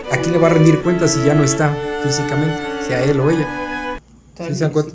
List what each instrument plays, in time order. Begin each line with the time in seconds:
0.00 cello B3, violin B4 D5
0.06 viola F#4
0.82 cello C#4, viola E4, violin A4 E5
1.59 cello D4, viola D4, violin F#5
2.61 cello C#4
3.16 cello B3, violin B4 G#5